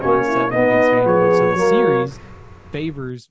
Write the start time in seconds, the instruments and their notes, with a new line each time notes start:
0.00 tuba A#3, trombone C#4, horn F#4, trumpet C#5
0.27 horn E4
0.50 trombone B3, tuba B3, horn D#4, trumpet D#5
1.04 tuba F3, horn G#4, trumpet C#5
1.54 tuba F#3, trombone A#3, horn F#4